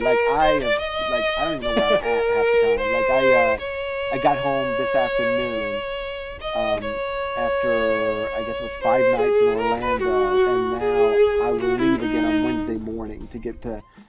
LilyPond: \new Staff \with { instrumentName = "violin" } { \time 4/4 \tempo 4 = 150 ais'4 c''8 d''8 dis''2 | d''4 ais'2 c''4~ | c''4 cis''2.~ | cis''1 |
dis''4 cis''2.~ | cis''2 c''4 gis'4 | ais'8 b'8 fis'2 gis'4~ | gis'4 fis'8 e'8 dis'2 | }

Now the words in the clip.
Like I have, like I don't even know where I'm at half the time. Like I, uh, I got home this afternoon, um, after I guess it was five nights in Orlando, and now I will leave again on Wednesday morning to get to.